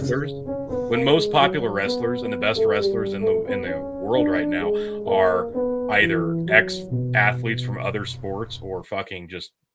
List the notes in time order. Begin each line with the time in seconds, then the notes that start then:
0.00 C#3
0.46 C#4
0.69 B3
0.92 A#3
1.13 G#3
1.40 F#3
1.83 B3
2.56 A3
2.78 G3
3.20 A3
3.47 B3
3.65 C#4
4.15 D4
4.59 G#3
5.06 A#3
5.54 B3
6.00 E3
6.46 F#3
6.90 B2